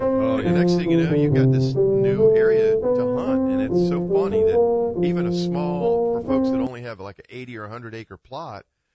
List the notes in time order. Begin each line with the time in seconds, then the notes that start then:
0.00 C4
0.44 F3
0.85 E3
1.09 D3
1.30 C3
1.75 G3
2.17 A3
2.82 B3
3.25 C4
3.70 F3
4.08 G3
4.31 A3
4.51 A#3
4.95 F3
5.80 A#3
6.27 C4